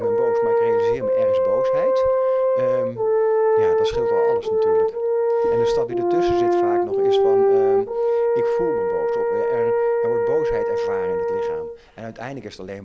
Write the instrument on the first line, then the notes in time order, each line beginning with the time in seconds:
horn
0.00 A#4
1.00 C5
2.96 A4
3.93 A#4
4.43 A4
4.92 A#4
5.89 F4
6.87 G4
7.86 A#4